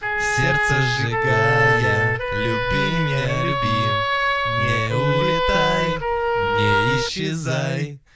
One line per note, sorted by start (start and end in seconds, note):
0.01 1.10 G#4
1.10 2.19 A4
2.19 3.27 B4
3.27 4.89 C#5
4.89 5.99 B4
6.00 7.10 A#4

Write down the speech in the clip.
Сердце сжигая, люби меня, люби. Не улетай, не исчезай,